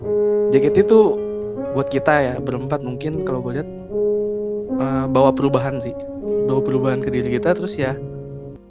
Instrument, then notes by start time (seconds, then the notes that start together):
tuba
0.02 G#3
1.55 C#4
2.32 C#3
3.12 F#3
3.89 G#3
4.68 C4
5.45 C#4
6.21 G#3
7.81 C#3